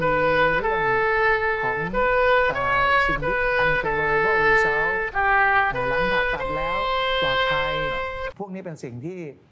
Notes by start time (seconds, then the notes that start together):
0.00 B4
0.62 A4
1.93 B4
2.54 C#5
3.21 B4
3.84 A4
5.13 G4
5.74 B4
6.38 C5